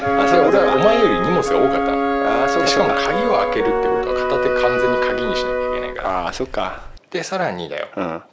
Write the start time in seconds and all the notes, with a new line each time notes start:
0.00 C#4 G#4 C#5 F5
0.46 C4 D#5 G#5
1.44 C#4 C#5 F5
3.10 B3
3.57 A#3 F#4 F#5
4.05 B3 B4 D#5